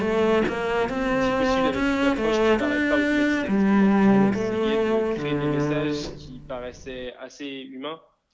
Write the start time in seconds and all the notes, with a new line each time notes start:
0.00 A3
0.48 A#3
0.88 C4
1.74 C#4
2.16 A3
2.59 D4
3.47 G3
4.34 A3
5.17 D3